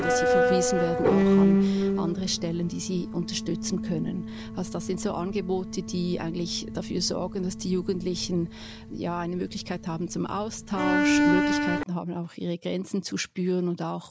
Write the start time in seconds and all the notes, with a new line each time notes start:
0.00 B3
1.08 G3
2.11 A3
10.76 D4